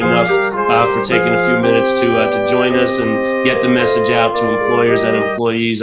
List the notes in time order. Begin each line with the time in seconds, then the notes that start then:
0.00 F3 G#4 C5 F5
0.26 G3 G4 A#4
0.51 G#3 F4 G#4 C5
0.79 G3 G4 A#4
1.07 F3 G#4 C5 F5
1.60 C4 G4 G5
2.15 B3 D5
2.69 C4 C5 D#5
3.52 A#3
3.77 A3 F4
4.32 A#3 A#4 D5
4.58 G#3
4.86 G3 G4 D#5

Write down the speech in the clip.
enough uh, for taking a few minutes to uh, to join us and get the message out to employers and employees.